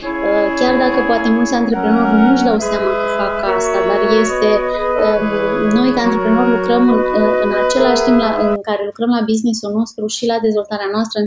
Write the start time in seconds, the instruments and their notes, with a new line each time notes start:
0.00 bassoon C#3, clarinet E4, oboe G#4, flute C#5
1.70 bassoon F#3, clarinet C#4, oboe A#4, flute F#5
2.56 bassoon G#3, clarinet G#4, oboe B4, flute E5
3.43 bassoon A#3, clarinet F#4, oboe C#5
4.27 bassoon B3, flute D#5
4.72 clarinet G#4, oboe B4
4.94 clarinet A4
5.14 bassoon E3, clarinet G#4, flute C#5
6.01 bassoon F#3, clarinet F#4, oboe A#4
6.86 bassoon B3, oboe B4, flute D#5
7.71 bassoon A#3, clarinet G#4, flute E5
8.19 bassoon G#3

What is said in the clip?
Uh, chiar dacă poate mulți antreprenori nu-și dau seama că fac asta, dar este um, noi ca antreprenori lucrăm în, în același timp la, în care lucrăm la businessul nostru și la dezvoltarea noastră în